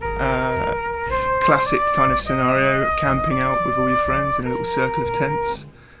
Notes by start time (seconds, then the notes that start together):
0.01 A#4
1.10 C5
1.65 D5
2.25 D#5
3.30 D5
4.44 A#4